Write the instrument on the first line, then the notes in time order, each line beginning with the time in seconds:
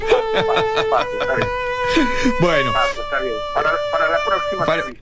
violin
0.00 A4
0.97 B4
2.43 C#5
2.94 D5